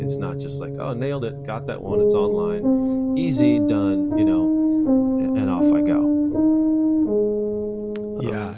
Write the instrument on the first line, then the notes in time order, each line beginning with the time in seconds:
tuba
0.00 C#3
1.89 G#3
2.62 C4
3.36 D4
4.10 D#4
4.86 C4
5.57 D4
6.33 D#4
7.05 G#3